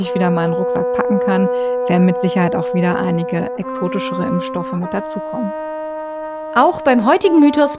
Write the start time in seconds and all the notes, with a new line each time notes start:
0.00 B3
3.60 C4
4.82 D#4
7.21 D4